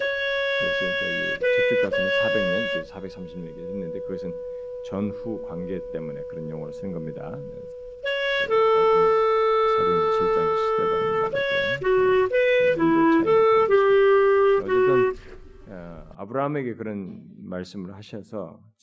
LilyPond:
\new Staff \with { instrumentName = "clarinet" } { \time 4/4 \tempo 4 = 127 cis''2. b'4 | cis''2 b'2~ | b'1~ | b'1~ |
b'4 cis''4 a'2~ | a'1 | cis''4 fis'4 b'4 e'4 | a'4 g'2 fis'4 | }